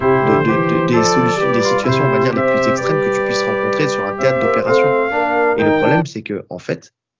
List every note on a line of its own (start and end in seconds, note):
0.00 0.22 C3
0.00 0.45 E4
0.00 0.45 G4
0.00 0.92 C5
0.25 0.48 D3
0.45 0.94 E3
0.45 0.92 G4
0.45 1.38 C5
0.92 1.36 F3
0.92 1.39 A4
0.92 1.87 D5
1.36 1.82 G3
1.36 1.63 G4
1.36 1.86 B4
1.64 1.83 F4
1.83 2.34 C3
1.83 2.30 E4
1.83 2.33 G4
1.83 2.33 C5
2.31 2.80 C4
2.31 4.64 G4
2.31 2.78 C5
2.31 2.77 E5
2.77 4.19 G3
2.77 4.18 B4
2.77 4.16 D5
4.17 4.40 C4
4.17 5.11 C5
4.17 4.64 E5
4.40 4.64 A#3
4.65 5.10 A3
4.65 5.10 C4
4.65 5.58 F5
5.10 5.57 A#3
5.10 5.57 D4
5.10 6.02 A#4
5.58 6.02 D#3
5.58 5.81 D#4
5.58 6.02 G5
5.81 6.02 D4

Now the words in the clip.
de, de, de- des solutions des situations on va dire les plus extrêmes que tu puisses rencontrer sur un théâtre d'opération et le problème c'est que en fait